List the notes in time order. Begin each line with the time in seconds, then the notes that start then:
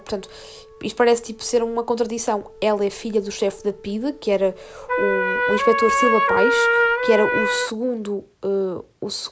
0.00 A4
4.88 B4
5.58 C#5
6.28 A#4
6.97 B4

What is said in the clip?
Portanto, isto parece tipo ser uma contradição. Ela é filha do chefe da PID, que era o, o inspetor Silva Paz, que era o segundo, uh, o,